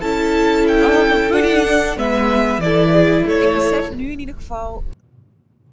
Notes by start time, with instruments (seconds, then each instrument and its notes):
0.00 cello C#4, viola E4, violin A4 A5
0.67 violin G5
1.31 cello D4, viola D4, violin F#5
1.96 cello G#3, viola B3, violin B4 E5
2.58 cello E3, viola E4, violin A4 D5
2.92 violin G#4
3.26 cello A3, violin A4 C#5